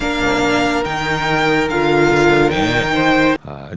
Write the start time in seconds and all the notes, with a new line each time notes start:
0.00 A#3 D4 A#4 F5
0.84 D#3 D#4 G5
1.69 D3 F4 F5
2.50 D#3 D#4 G5
2.94 C5